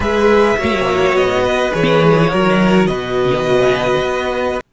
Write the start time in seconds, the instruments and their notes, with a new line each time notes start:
0.00 cello G#3, viola G#4, violin B4 E5
0.57 cello A#3, viola F#4, violin C#5
1.13 cello B3, violin D#5
1.43 violin B4
1.71 cello E3, viola G#4, violin C#5
2.30 cello F#3, viola F#4, violin A#4
2.86 cello B2, violin B4 D#5
4.03 cello B3